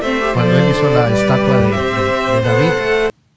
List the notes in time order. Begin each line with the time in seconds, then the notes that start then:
0.00 A3 C4 C5 E5
0.19 G4
0.35 F3 A4 D5
0.72 D3
1.04 G3 G4 B4
1.71 C4 C5 E5
2.43 B3 A4 F#5
2.78 A3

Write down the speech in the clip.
cuando él hizo la estatua de, David,